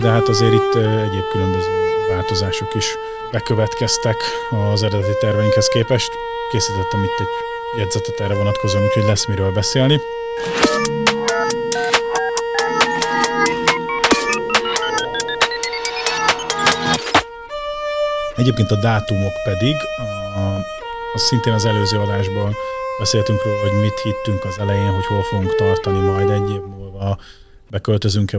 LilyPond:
\new Staff \with { instrumentName = "violin" } { \time 4/4 \tempo 4 = 72 g'4 a'2. | ais'2 c''4 ais'4~ | ais'2 c''4 ais'4~ | ais'1~ |
ais'1~ | ais'4 d''4 dis''2~ | dis''4 ais'2 c''4~ | c''4. ais'4 a'8 g'4 | }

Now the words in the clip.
de hát azért itt egyéb különböző változások is bekövetkeztek az eredeti terveinkhez képest. Készítettem itt egy jegyzetet erre vonatkozóan, úgyhogy lesz miről beszélni. Egyébként a dátumok pedig, a, az szintén az előző adásban beszéltünk róla, hogy mit hittünk az elején, hogy hol fogunk tartani majd egy év múlva, beköltözünk-e